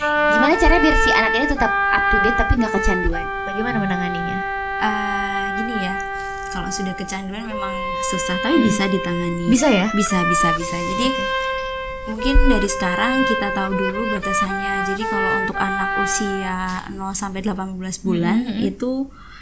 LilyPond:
\new Staff \with { instrumentName = "oboe" } { \time 4/4 \tempo 4 = 116 d'4 a'2 g'4~ | g'4 a'4 g'2~ | g'1~ | g'2~ g'8 c''4.~ |
c''2~ c''8 f''8 e''8 d''8~ | d''8 c''2. b'8~ | b'8 c''2 b'8 c''8 d''8 | g'4 a'4 g'2 | }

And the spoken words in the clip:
gimana caranya biar si anak ini tetap up to date tapi nggak kecanduan? Bagaimana menanganinya? Eh, gini ya. Kalau sudah kecanduan memang susah tapi bisa ditangani. Bisa ya? Bisa, bisa, bisa. Jadi mungkin dari sekarang kita tahu dulu batasannya. Jadi kalau untuk anak usia 0 sampai 18 bulan itu